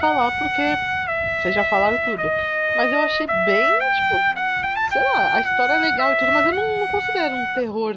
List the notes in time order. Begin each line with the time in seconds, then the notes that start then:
0.00 F#5
1.07 E5
2.17 D#5
3.27 E5
3.80 G5
4.36 F#5
4.62 G5
4.76 A5
4.90 G5
5.45 F#5
5.98 E5
6.52 F#5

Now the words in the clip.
falar, porque vocês já falaram tudo. Mas eu achei bem, tipo, sei lá, a história é legal e tudo, mas eu não, não considero um terror,